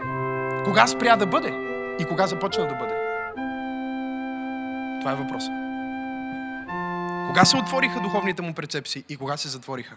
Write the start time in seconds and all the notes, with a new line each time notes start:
0.00 C3 E4 G4 C5
0.82 C4 G4 C5 E5
1.64 B3
2.49 A3 A4 F5
3.34 C4 E4 G5
6.66 F3 F4 A5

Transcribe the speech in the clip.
Кога спря да бъде? И кога започна да бъде? Това е въпросът. Кога се отвориха духовните му прецепции и кога се затвориха?